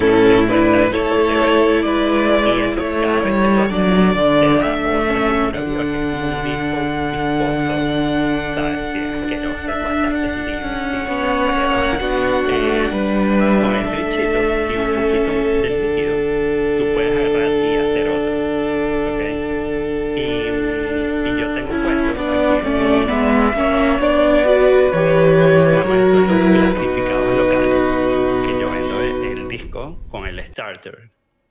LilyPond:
<<
  \new Staff \with { instrumentName = "violin" } { \time 4/4 \tempo 4 = 65 a'8 b'8 cis''4 d''4 cis''4 | d''4 e''4 fis''2~ | fis''2~ fis''8 e''8 fis''4~ | fis''2~ fis''8 e''4.~ |
e''4 fis''2.~ | fis''1~ | fis''4 e''4 d''4 cis''4~ | cis''8 b'2.~ b'8 | }
  \new Staff \with { instrumentName = "violin" } { \time 4/4 e'4 a'4 b'4 a'4~ | a'1~ | a'1 | cis''4 fis'4 b'4 a'4~ |
a'1~ | a'1 | d''4. cis''4 b'4. | ais'4 fis'2. | }
  \new Staff \with { instrumentName = "viola" } { \time 4/4 cis'8 d'8 e'2. | d'4. cis'8 d'2~ | d'1 | cis'4 d'2. |
cis'4 d'2.~ | d'2.~ d'8 e'8 | d'8 cis'8 b8 cis'8 d'8 fis'8 g'4 | fis'8 e'8 dis'2. | }
  \new Staff \with { instrumentName = "cello" } { \time 4/4 a,4 a4 gis4 a8 g8 | fis8 d8 a4 d2~ | d2 d'4. cis'8 | b8 ais8 b8 a8 g4 a4~ |
a4 d2.~ | d2 d'4. cis'8 | b8 a8 gis8 ais8 b4 e4 | fis4 b,2. | }
>>